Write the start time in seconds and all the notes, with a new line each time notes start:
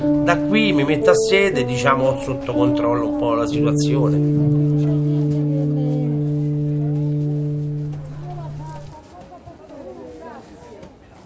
0.00 D4
1.00 A3
1.53 B3
2.01 C#4
2.53 D4
3.51 D3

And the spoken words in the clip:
da qui mi metto a sede e diciamo ho sotto controllo un po' la situazione.